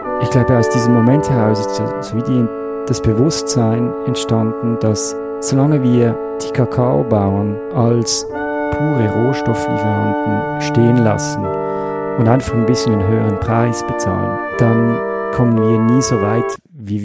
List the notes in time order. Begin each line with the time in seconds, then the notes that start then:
0.00 B3 D4 F#4 D5
0.54 A3
1.04 G3 B4 E5
2.09 A3 C#4 A4
8.28 D4 F#5
10.39 D3
11.40 G3 A#4 E5
12.45 A3 C#4 A4
12.95 A#3
13.44 D4 F4 D5
14.48 G3 E4 A#4
15.52 A3 A4 C#5
16.05 G4